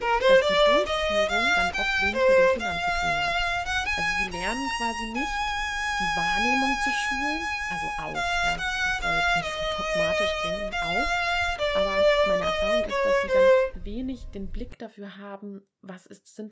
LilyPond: \new Staff \with { instrumentName = "violin" } { \time 4/4 \tempo 4 = 140 ais'8 c''8 d''4 dis''4 f''4 | g''4 c''4 f''2~ | f''8 fis''8 gis''4 ais''2 | gis''1~ |
gis''2. f''4 | fis''4 f''4 dis''2~ | dis''4 f''2 d''4~ | d''4 dis''4 cis''4 c''4 | }